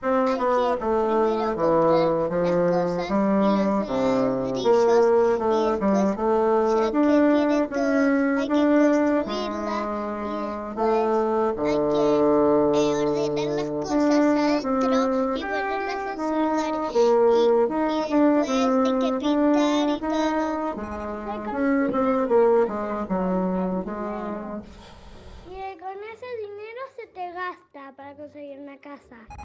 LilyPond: \new Staff \with { instrumentName = "bassoon" } { \time 4/4 \tempo 4 = 78 c'8 b8 a4 e4 f4 | g4 c4 ais4 a8 g8 | a4 d'4 cis'4 d'4 | gis2 a4 d4~ |
d2 d'4 c'4 | g'4 dis'4 ais4 dis'8 d'8 | c'4 d'4 dis'4 gis4 | cis'8 c'8 ais8 gis8 fis4 gis4 | }